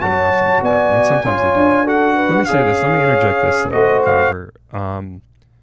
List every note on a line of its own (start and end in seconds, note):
0.00 0.61 F#3
0.00 1.24 F#4
0.00 0.63 C#5
0.00 0.62 A5
0.61 1.23 B3
0.61 1.24 D5
0.61 1.88 G#5
1.24 1.54 C#4
1.24 1.86 F4
1.24 1.84 C#5
1.54 2.47 D4
1.84 2.47 F#4
1.84 2.14 A4
1.84 2.44 F#5
2.15 2.46 B4
2.44 3.72 C#4
2.44 3.71 G#4
2.44 3.72 C#5
2.44 3.68 F5
3.70 4.32 A3
3.70 4.32 F#4
3.70 4.32 C5
3.70 4.01 D#5
4.05 4.32 F5